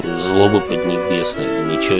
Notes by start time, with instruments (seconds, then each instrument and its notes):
0.00 cello A#3, viola F#4, violin C#5 F#5
0.66 cello B3, violin B4 D5
1.31 cello C#4, viola E4, violin A4 E5
1.67 violin G4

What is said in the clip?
злобы поднебесной. Ничего